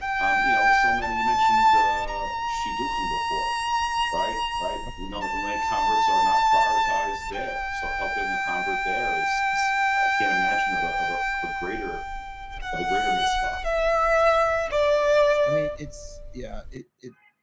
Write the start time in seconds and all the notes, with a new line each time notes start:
0.00 G5
1.01 A5
2.07 A#5
5.21 A5
7.33 G5
12.61 F#5
13.64 E5
14.71 D5